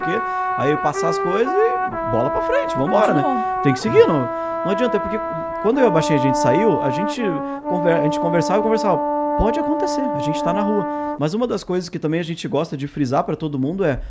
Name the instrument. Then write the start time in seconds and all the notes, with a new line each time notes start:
trombone
0.00 F#4
0.94 G4
1.44 F#4
1.91 E4
2.86 F#4
3.82 E4
5.74 D4
7.16 C#4
7.61 D4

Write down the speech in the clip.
quê. Aí passar as coisas e bola pra frente, vambora, né? Continuou. Tem que seguir, não, não adianta, porque quando eu e a Baixinha a gente saiu, a gente, conver, a gente conversava e conversava. Pode acontecer, a gente tá na rua. Mas uma das coisas que também a gente gosta de frisar pra todo mundo é: